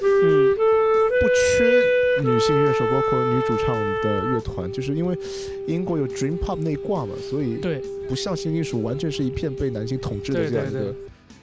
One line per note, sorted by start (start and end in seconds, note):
0.00 0.56 G4
0.56 1.10 A4
1.10 2.21 B4
2.23 4.42 A4
4.42 11.08 G4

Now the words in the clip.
嗯，不缺女性乐手，包括女主唱的乐团，就是因为 英国有 Dream Pop 那一挂嘛，所以对，不像新金属完全是一片被男性统治的这样一个